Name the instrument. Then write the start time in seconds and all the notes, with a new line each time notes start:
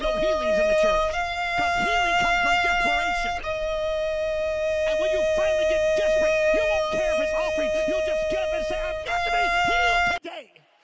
violin
0.00 D#5
1.12 F5
3.43 D#5
9.06 F5